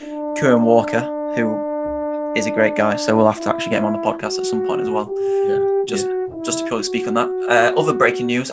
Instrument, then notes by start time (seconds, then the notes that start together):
horn
0.00 D4
3.35 E4
4.20 F#4
5.07 G4
5.87 F#4
6.31 E4
6.74 F#4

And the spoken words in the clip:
Kieran Walker, who is a great guy. So we'll have to actually get him on the podcast at some point as well, Yeah. just just to purely speak on that. Uh, other breaking news.